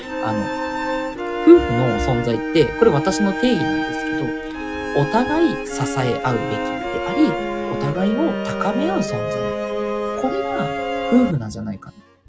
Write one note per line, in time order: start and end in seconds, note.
0.00 1.13 C4
0.00 1.14 D#4
0.00 1.15 C5
0.00 1.15 A5
1.14 2.27 D4
1.14 2.28 F4
1.14 4.55 A#4
1.14 2.31 F5
2.27 4.53 D#4
2.27 5.68 D#4
2.27 4.53 G5
4.53 5.67 C4
4.53 6.79 G#4
4.53 5.66 G#5
5.68 6.22 C#4
5.68 6.25 C#4
5.68 7.94 F5
6.22 6.78 C4
6.22 6.79 D#4
6.79 7.37 A#3
6.79 7.93 F4
6.79 9.05 C#5
7.37 7.94 G#3
7.94 9.09 G3
7.94 9.04 A#4
7.94 10.21 D#5
9.04 10.21 G#3
9.04 11.31 G#4
9.04 10.20 C5
10.20 11.31 C#4
10.20 10.76 C#5
10.20 11.31 F5
10.76 11.31 C5